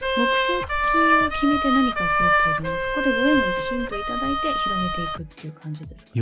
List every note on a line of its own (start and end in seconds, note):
0.01 0.66 C5
0.68 1.30 D5
1.30 1.95 D#5
1.95 2.60 D5
2.63 3.90 C5
3.90 5.18 D#5